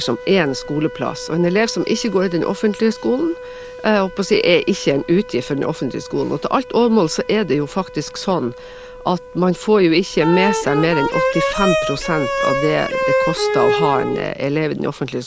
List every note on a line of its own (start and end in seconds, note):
0.00 10.19 B4
10.19 10.64 A4
10.65 10.87 G#4
10.90 11.11 A#4
11.11 11.32 C5
11.32 11.53 C#5
11.53 11.97 D#5
12.01 12.90 C#5
12.91 13.35 C5
13.37 14.25 G#4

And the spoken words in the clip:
som én skoleplass. Og en elev som ikke går i den offentlige skolen, eh, si, er ikke en utgift for den offentlige skolen. Og til alt overmål så er det jo faktisk sånn at man får jo ikke med seg mer enn 85% av det det koster å ha en eh, elev i den offentlige